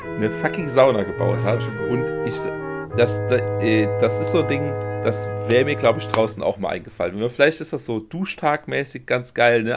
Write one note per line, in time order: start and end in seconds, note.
0.00 0.58 E3
0.00 1.15 E4
0.00 1.75 G#4
0.00 0.58 B4
0.58 1.16 C#3
0.58 2.89 A#4
1.15 1.73 A#2
1.15 1.73 C#4
1.73 2.88 D#3
1.73 2.30 A#3
1.73 2.90 G4
2.35 2.58 D#4
2.58 2.87 C#4
2.87 6.37 G#2
2.87 6.34 B3
2.87 6.36 D#4
2.87 6.37 G#4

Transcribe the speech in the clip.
eine fucking Sauna gebaut Das hat. schon gut. Und ich, das, da- äh, das ist so ein Ding, das wäre mir, glaube ich, draußen auch mal eingefallen. Vielleicht ist das so Duschtagmäßig ganz geil, ne?